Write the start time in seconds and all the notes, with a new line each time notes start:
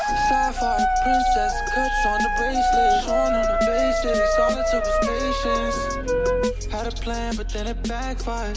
0.00 G#5
0.55 F#5
1.51 G#5
2.52 F#5
3.05 E5
4.04 D#5
4.56 E5
4.80 D#5
5.04 C#5
6.05 B4